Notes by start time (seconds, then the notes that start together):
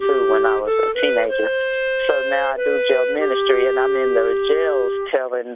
0.00 G4
0.64 A4
0.95 B4
1.28 C5
2.55 B4
3.18 G4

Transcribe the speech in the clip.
too when I was a teenager. So now I do jail ministry, and I'm in the jails telling